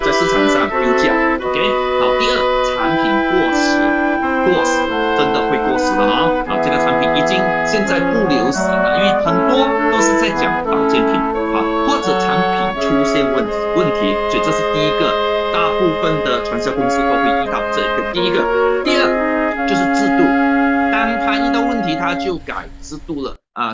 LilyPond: <<
  \new Staff \with { instrumentName = "flute" } { \time 4/4 \tempo 4 = 86 e''2 dis''2 | g''2. fis''4~ | fis''4~ fis''16 e''2 cis''8.~ | cis''16 d''4 cis''4 b'4 a'8.~ |
a'16 cis''4 fis''4 e''4 dis''8.~ | dis''1 | f''4 dis''4 cis''4 dis''4 | f''1 | }
  \new Staff \with { instrumentName = "oboe" } { \time 4/4 b'4 a'4 b'2~ | b'2 c''2~ | c''16 b'4 gis'2~ gis'8.~ | gis'16 fis'4 e'8 a'4 gis'8 e'8.~ |
e'16 cis''2. c''8.~ | c''1 | cis''4 c''4 ais'4 gis'4~ | gis'1 | }
  \new Staff \with { instrumentName = "clarinet" } { \time 4/4 g'4 fis'8 e'8 fis'2 | e'1 | dis'4~ dis'16 b2 cis'8 b16~ | b16 a8 b8 cis'8. d'16 e'8 b8 cis'8.~ |
cis'16 e'4 a'4 gis'4.~ gis'16~ | gis'1~ | gis'2 f'8 fis'8 f'8 dis'8 | cis'1 | }
  \new Staff \with { instrumentName = "bassoon" } { \time 4/4 e'8 d'8 c'4 b2 | e'4 d'4 c'8 b8 a4~ | a16 b4 e2 f8.~ | f16 fis8 gis8 a4 e'8 e8 a8.~ |
a4~ a16 fis4 cis'4 gis8.~ | gis1 | cis'4 gis4 ais4 c'4 | cis'1 | }
>>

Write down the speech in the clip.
在市场上丢价，OK。好，第二，产品过时，过时。真的会过时的哈啊！这个产品已经现在不流行了，因为很多都是在讲保健品啊，或者产品出现问问题，所以这是第一个，大部分的传销公司都会遇到这一个。第一个，第二就是制度，当他遇到问题，他就改制度了啊。